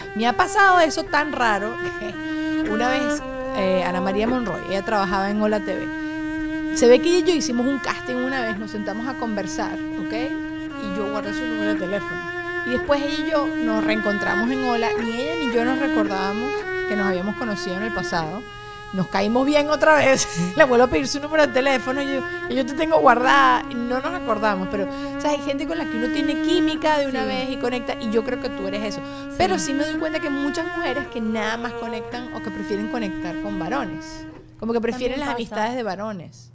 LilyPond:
\new Staff \with { instrumentName = "cello" } { \time 4/4 \tempo 4 = 56 g'4 f'4 dis'8 d'8 c'4 | f'4 dis'2 f'4 | dis'2 cis'8 dis'8 f'4 | dis'4 f'8 gis'8 ais'8 dis'8 gis'8 fis'8 |
f'4 gis'2. | f'4 dis'4 cis'2 | dis'4 cis'2~ cis'8 dis'8 | f'4 ais4 dis'2 | }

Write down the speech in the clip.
Me ha pasado eso tan raro que una vez eh, Ana María Monroy, ella trabajaba en Hola TV. Se ve que ella y yo hicimos un casting una vez, nos sentamos a conversar, ¿ok? Y yo guardé su número de teléfono. Y después ella y yo nos reencontramos en Hola, ni ella ni yo nos recordábamos que nos habíamos conocido en el pasado. Nos caímos bien otra vez. Le vuelvo a pedir su número de teléfono. Y yo, yo te tengo guardada. No nos acordamos. Pero, o sea, hay gente con la que uno tiene química de una Sí. vez y conecta. Y yo creo que tú eres eso. Pero sí me doy cuenta que muchas mujeres que nada más conectan o que prefieren conectar con varones. Como que prefieren las amistades de varones.